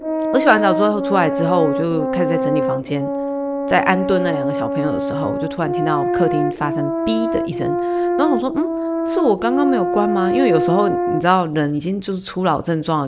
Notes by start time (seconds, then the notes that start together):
0.00 D#4
0.92 C#4
1.88 C4
2.86 C#4
5.61 F4
6.58 E4
7.50 F4
8.46 E4
9.37 F4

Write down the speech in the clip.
我洗完澡之后出来之后，我就开始在整理房间。在安顿那两个小朋友的时候，我就突然听到客厅发生“哔”的一声，然后我说：“嗯。”是我刚刚没有关吗？因为有时候你知道，人已经就是初老症状了。